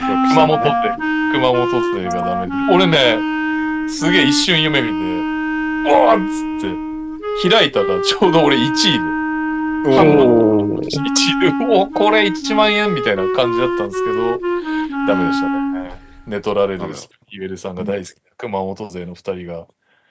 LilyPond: \new Staff \with { instrumentName = "clarinet" } { \time 4/4 \tempo 4 = 121 c'4 ais4 dis'4 f'4 | ais4 cis'4 dis'2 | d'4 dis'2.~ | dis'2~ dis'8 gis'4 g'8~ |
g'8 dis'2.~ dis'8~ | dis'2 cis'2 | dis'4 cis'8 gis'4 fis'8 f'4 | fis'4 f'8 dis'8 cis'2 | }